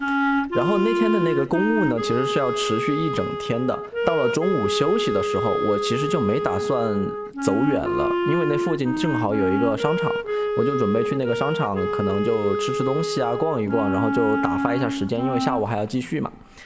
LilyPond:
\new Staff \with { instrumentName = "clarinet" } { \time 4/4 \tempo 4 = 123 cis'4 f'2 dis'4 | gis'1 | ais'4 gis'2.~ | gis'2. cis'4 |
f'2 dis'4 cis'4 | ais'4 gis'2 ais'4 | gis'1 | cis'2. c'4 | }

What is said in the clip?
然后那天的那个公务呢，其实是要持续一整天的。到了中午休息的时候，我其实就没打算走远了，因为那附近正好有一个商场，我就准备去那个商场，可能就吃吃东西啊，逛一逛，然后就打发一下时间，因为下午还要继续嘛。